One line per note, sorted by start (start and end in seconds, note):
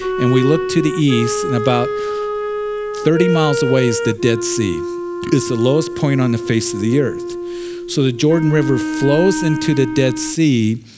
0.00 1.03 F#4
1.06 3.12 G#4
3.12 4.16 A#4
4.16 8.27 F4
8.27 10.34 D#4